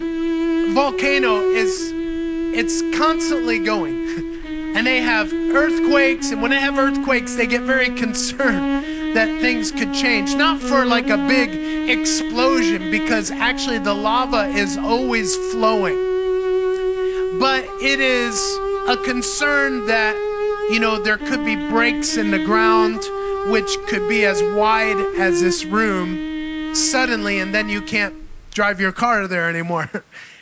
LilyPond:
\new Staff \with { instrumentName = "viola" } { \time 4/4 \tempo 4 = 68 e'4 fis'4 e'2~ | e'4 dis'4 e'4 cis'4 | b4. cis'8 dis'4 cis'4 | b8 cis'8 dis'4 e'8 dis'8 cis'4~ |
cis'4 fis'2. | g'2 gis'2 | d'4 dis'8 f'8 g'4 gis'4 | g'8 f'8 dis'2. | }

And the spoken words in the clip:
volcano is, it's constantly going. and they have earthquakes, and when they have earthquakes, they get very concerned that things could change. Not for like a big explosion, because actually the lava is always flowing. But it is a concern that, you know, there could be breaks in the ground which could be as wide as this room suddenly, and then you can't drive your car there anymore.